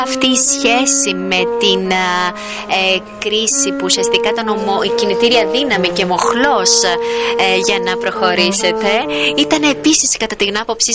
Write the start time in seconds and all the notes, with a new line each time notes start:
0.00 C4
0.44 C#4
1.36 A#3
1.83 G#3
3.49 C#4
3.94 A#3
4.38 A3
4.85 A#3
5.30 D#3
5.72 F3
6.21 A#3
8.13 A3
8.34 G3
8.57 A3
8.99 D3